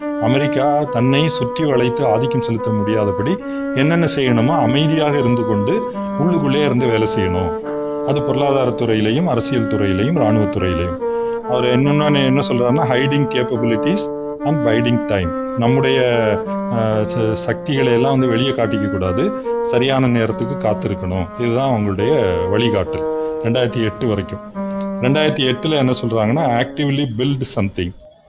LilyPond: \new Staff \with { instrumentName = "bassoon" } { \time 4/4 \tempo 4 = 71 d'4 b4 ais4 b4 | cis'4 d'4 b4 g4 | a4 d2 cis'4 | d'8 c'8 ais8 a8 g4 a4 |
d4 d'4 c'8 ais8 a8 g8 | f4 ais8 c'8 cis'8 c'8 ais8 gis8 | fis4 gis4 ais4 dis4 | gis4 g4 gis4 cis4 | }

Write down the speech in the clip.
அமெரிக்கா தன்னை சுற்றி வளைத்து ஆதிக்கம் செலுத்த முடியாதபடி என்னென்ன செய்யணுமோ அமைதியாக இருந்து கொண்டு உள்ளுக்குள்ளே இருந்து வேலை செய்யணும். அது பொருளாதாரத்துறையிலையும் அரசியல் துறையிலையும் இராணுவத்துறையிலையும் அவர் என்னென்ன என்ன சொல்கிறாருன்னா hiding capabilities and biding time நம்முடைய சக்திகளை எல்லாம் வந்து வெளியே காட்டிக்க கூடாது. சரியான நேரத்துக்கு காத்திருக்கணும். இதுதான் அவங்களுடைய வழிகாட்டல். ரெண்டாயிரத்தி எட்டு வரைக்கும். ரெண்டாயிரத்தி எட்டில் என்ன சொல்கிறாங்கன்னா ஆக்டிவ்லி பில்ட் சம்திங்